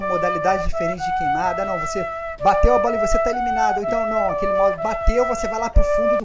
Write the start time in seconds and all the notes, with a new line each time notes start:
0.00 D5
0.72 E5
0.97 F#5
1.43 E5
2.39 D5
2.86 E5
3.32 F#5
3.82 E5
4.28 D5
4.76 E5
5.74 D5